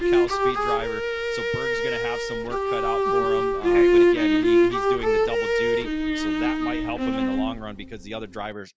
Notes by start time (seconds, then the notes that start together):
0.00 F4
0.29 G4
0.54 G#4
0.81 A#4
2.51 G4
3.64 F4
4.15 D#4
4.43 F4
4.71 G4
5.02 A4
5.30 A#4
5.84 D#4
6.96 C4